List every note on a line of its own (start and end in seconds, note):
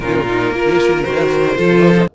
0.00 0.51 A#2
0.00 0.27 C#4
0.00 0.54 F4
0.00 1.03 A#4
0.27 0.53 D#4
0.51 1.03 A#3
0.51 1.04 F4
0.51 1.57 A#4
1.03 1.58 D#3
1.03 1.55 F#4
1.03 2.08 C5
1.55 2.08 F3
1.55 1.94 F4
1.55 2.08 A4
1.95 2.08 D#4